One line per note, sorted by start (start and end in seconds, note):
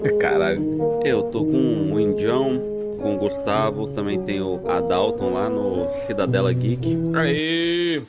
0.00 0.27 G#3
0.27 0.54 G3
0.55 0.79 D#3
0.79 1.33 A#3
1.36 1.89 D#3
1.89 2.98 G#3
3.00 3.54 C#4
3.54 4.08 C#3
4.09 4.63 F#3
4.64 5.18 A#3
5.19 5.73 B3
5.75 6.26 C#4
6.26 6.80 B2
6.82 7.36 E3